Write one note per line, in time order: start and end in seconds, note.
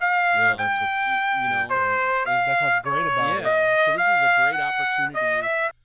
0.00 0.57 F5
0.58 1.69 G5
1.69 2.25 C5
2.25 2.83 F5
2.84 3.41 C#5
3.44 3.97 D#5
3.97 4.52 F5
4.52 5.09 F#5
5.14 5.42 D#5
5.42 5.70 E5